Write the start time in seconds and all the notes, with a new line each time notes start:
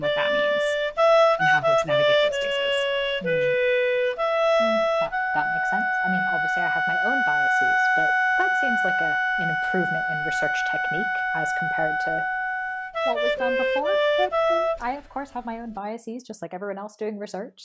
0.01 D5
0.96 E5
1.38 F#5
1.62 E5
1.87 D5
2.31 C#5
3.23 B4
4.16 E5
5.10 F#5
12.93 E5
13.14 D5
13.37 C5
13.82 D5
14.31 E5